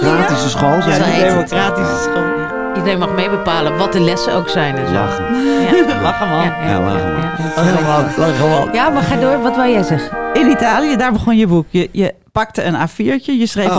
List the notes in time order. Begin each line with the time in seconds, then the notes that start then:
0.00 A#3 D4 F4 D5
0.26 A3 C4
0.50 G3 A#3 G4 E5
0.97 F3 C4 A4 F5
1.48 A#3 F4 D5
1.76 C4
1.99 D4 A#4
2.46 A3 C4 C5
2.96 G3 G4 A#4 D#5
3.45 A3 F4 C5
3.95 A#3 A#4 D5
4.43 D#3 G4 G5
4.67 F3 G#4 D#5
4.93 G3 A#4
5.18 G#3
5.42 A#3 D5 F5
6.88 D#3 D#5 G5
7.39 D#4 A#4
7.89 D4
8.12 C4 C5
8.39 A#3
8.64 G#3 F5
8.85 F3 G#4
9.11 A#3 A#4
9.39 C4
9.61 A#2 D4
9.86 G#4
9.98 D#5
10.08 D#3 A#3 G4